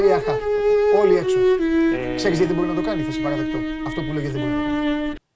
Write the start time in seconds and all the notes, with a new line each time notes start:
0.00 G#4
0.21 A4
0.40 G#4
1.21 F#4
1.58 E4
2.01 D#4
4.35 D4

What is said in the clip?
τρία χαφ. Ποτέ. Όλοι έξω. Ε, Ξέρεις γιατί δεν μπορεί να το κάνει, θα σε παραδεχτώ. Αυτό που λέω γιατί δεν μπορεί να το κάνει.